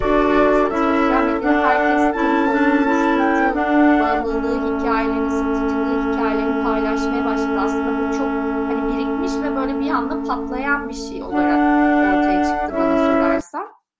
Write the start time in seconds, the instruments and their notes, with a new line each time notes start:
0.00 bassoon D4, clarinet F#4, oboe A4, flute D5
0.69 bassoon C#4, clarinet E4, flute E5
1.41 clarinet D4, bassoon D4, flute F#5
2.11 bassoon C#4, clarinet E4, flute A5
2.50 clarinet D4
2.85 clarinet E4
3.18 flute G5
3.52 clarinet D4, bassoon D4, flute F#5
4.22 bassoon A3, clarinet C#4, flute E5
11.28 clarinet D4, bassoon D4, flute F#5
12.69 bassoon C#4, clarinet E4, flute E5